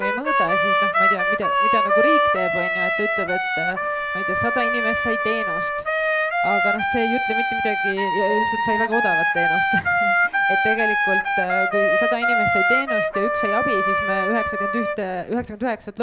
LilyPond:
\new Staff \with { instrumentName = "trumpet" } { \time 4/4 \tempo 4 = 128 b'8 cis''8 d''4 e''8 d''8 cis''4 | d''4 e''2 fis''4 | d''1~ | d''8 dis''4 f''4 g''4.~ |
g''4 ais''2 gis''4 | g''4 f''4 g''4 gis''4 | g''8 f''8 dis''4 f''4. dis''8 | d''1 | }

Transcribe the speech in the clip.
me ei mõõda, siis noh, ma ei tea, mida, mida nagu riik teeb, on ju, et ta ütleb, et äh, ma ei tea, sada inimest sai teenust aga noh, see ei ütle mitte midagi ja ilmselt sai väga odavat teenust et tegelikult äh, kui sada inimest sai teenust ja üks sai abi, siis me üheksakümmend ühte, üheksakümmend üheksat